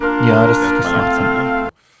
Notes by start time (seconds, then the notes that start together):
0.00 A#3 D4 F4 A#4
0.82 A3 C4 F5